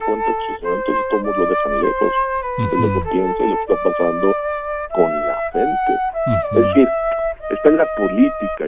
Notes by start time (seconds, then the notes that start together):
0.00 A4
0.63 C5
1.23 D5
1.82 C5
2.42 B4
3.04 A4
3.67 D5
4.89 E5
5.51 F#5
6.13 E5
6.43 D5
6.72 E5
7.39 D#5